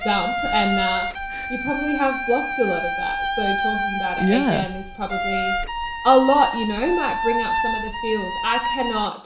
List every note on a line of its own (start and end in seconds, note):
0.00 1.13 F5
1.14 5.09 G5
5.09 5.66 F5
5.67 6.80 A#5
6.81 7.92 A5
7.92 9.05 A#5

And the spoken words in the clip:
dump, and uh, you probably have blocked a lot of that. So talking about it Yeah. again is probably a lot. You know, might bring up some of the feels. I cannot